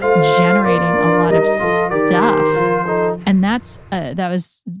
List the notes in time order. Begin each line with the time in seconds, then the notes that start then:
0.00 A3 F4 C5 F5
0.64 A#3 A#4 D5
0.95 D4
1.28 G3 D#4 D#5
1.59 F3 F4 A4
1.89 D#3 G4 A#4 D5
2.21 C5
2.53 F3 F4
2.86 D#4 A4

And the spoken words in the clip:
generating a lot of stuff. And that's uh, that was